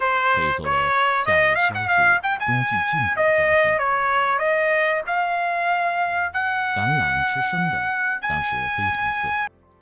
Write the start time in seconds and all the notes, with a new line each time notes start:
0.00 C5
0.64 C#5
1.25 D#5
1.55 F5
1.74 F#5
1.88 F5
2.22 G5
2.39 G#5
3.16 D#5
3.78 C#5
4.39 D#5
5.06 F5
6.33 F#5
8.21 G#5